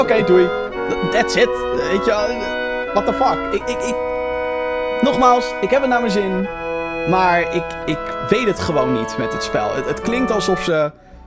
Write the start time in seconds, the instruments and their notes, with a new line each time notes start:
0.00 bassoon G#3, trombone B3, clarinet G#4, oboe F5
0.68 bassoon A#3, trombone C#4, clarinet F#4, oboe F#5
1.42 bassoon B3, trombone B3, oboe D#5
1.79 trombone C#4, oboe E5
2.14 bassoon B2, trombone D#4, clarinet B4, oboe F#5
2.86 bassoon C#4, trombone E4, oboe E5
3.24 clarinet A#4
3.58 bassoon B3, trombone D#4, clarinet B4, oboe F#5
6.42 bassoon E3, trombone E4, oboe G#5
7.86 bassoon G#3, oboe E5
8.57 bassoon A3, clarinet A4, oboe C#5
9.30 bassoon G#3
10.01 bassoon F#3, trombone F#4, oboe D5